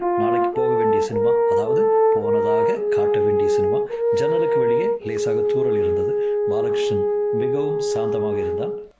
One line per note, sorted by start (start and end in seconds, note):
0.00 0.53 F4
0.53 1.09 A4
1.12 1.65 A#4
1.65 2.20 A4
2.20 2.76 A#4
2.76 3.87 G#4
3.89 5.00 A#4
5.01 8.90 G#4